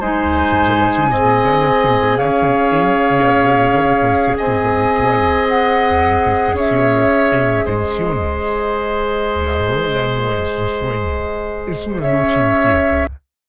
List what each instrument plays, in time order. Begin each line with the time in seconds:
0.00 bassoon G#3, clarinet D#4, oboe C5, flute G#5
1.10 bassoon C4, clarinet G#4, oboe D#5
2.17 bassoon C#4, oboe C#5, flute F5
4.37 bassoon C4, oboe D#5, flute G#5
5.48 flute F#5
6.53 bassoon C#4, oboe C#5, flute E5
7.65 bassoon G#3, oboe C5, flute D#5
12.00 bassoon C#4, oboe C#5, flute E5